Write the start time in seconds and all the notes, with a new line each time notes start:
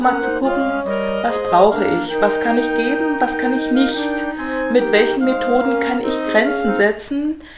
0.00 A#3 C#4 A#4 F#5
0.21 D#4 C5
0.41 G#3 F4 C#5 F5
0.64 C#4
0.83 G3 A#4 D#5
1.26 G#3 G#4 C5
1.67 A#3 D4 A#4 F5
2.08 D#3 D#4 G5
3.54 D#4
3.73 F5
3.92 D4 G5
4.36 C4 C5 G#5
4.76 A#3 G4 G5
5.19 G#3 C5 F5
5.59 A#3 C#4 A#4
6.00 C4 D#4 D#5
6.23 G#4
6.40 C#4 F5
6.64 C4 D#4